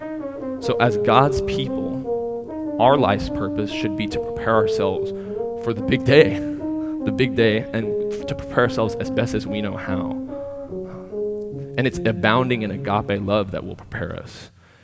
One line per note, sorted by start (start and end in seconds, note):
0.00 0.19 D#4
0.19 0.40 C#4
0.40 0.61 C4
0.62 0.82 A#3
0.83 1.24 G#3
1.25 1.65 G3
1.65 2.04 C4
2.04 2.45 A#3
2.48 2.65 D#4
2.65 2.86 D4
2.89 3.27 C4
3.27 3.68 D4
3.69 4.10 D#4
4.11 4.52 A#3
4.54 4.94 A3
4.94 5.24 G3
5.24 5.34 G#3
5.34 5.76 A#3
5.76 6.16 C4
6.16 6.57 D4
6.59 6.99 D#4
6.99 7.37 C4
7.37 7.79 C#4
7.81 8.19 G#3
8.19 8.60 C#4
8.63 8.83 C4
8.83 9.03 A#3
9.03 9.44 C4
9.45 9.86 C#4
9.86 10.27 C4
10.28 10.69 C#4
10.69 11.10 F#3
11.10 11.51 G#3
11.51 11.91 C#3
11.91 12.32 F3
12.35 12.72 F#3
12.72 13.14 C#3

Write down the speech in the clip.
So, as God's people, our life's purpose should be to prepare ourselves for the big day, the big day, and to prepare ourselves as best as we know how. And it's abounding in agape love that will prepare us.